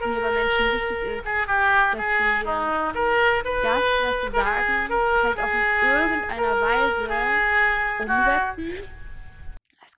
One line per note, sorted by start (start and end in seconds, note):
0.00 1.22 A#4
1.25 1.47 G#4
1.47 1.96 G4
1.97 2.45 G#4
2.45 2.93 D#4
2.94 3.43 A#4
3.44 4.29 B4
4.33 4.44 A#4
4.44 4.89 G#4
4.89 5.35 A#4
5.35 6.33 G#4
6.37 7.08 A#4
7.08 8.06 G#4
8.07 8.55 F#4